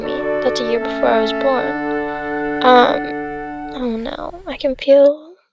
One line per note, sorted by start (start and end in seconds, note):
0.00 0.76 D3
0.00 0.75 F#4
0.00 3.81 A4
0.00 0.74 D5
0.74 1.50 A3
0.74 1.51 C#4
0.74 1.50 E5
1.50 3.78 D3
1.50 3.82 D4
1.50 3.82 F#5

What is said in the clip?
me. That's a year before I was born. Um oh no, I can feel